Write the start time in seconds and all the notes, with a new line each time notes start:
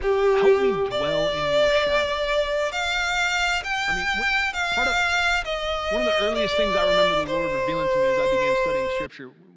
0.02 G4
0.90 D5
2.71 F5
3.64 G5
4.53 F5
5.44 D#5
6.34 D5
7.27 C5